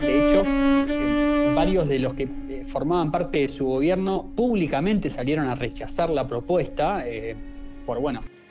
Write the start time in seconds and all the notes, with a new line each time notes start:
0.00 D4
0.43 C#4
0.87 D4
1.72 C#4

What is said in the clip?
De hecho, em, varios de los que eh, formaban parte de su gobierno públicamente salieron a rechazar la propuesta eh, por, bueno,